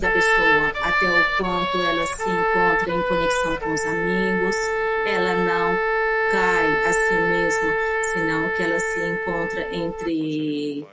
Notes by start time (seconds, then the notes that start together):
0.02 A4
0.74 D5
1.43 C#5
2.19 A4
2.88 B4
3.60 A4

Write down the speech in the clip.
da pessoa, até o quanto ela se encontra em conexão com os amigos, ela não cai a si mesmo, senão que ela se encontra entre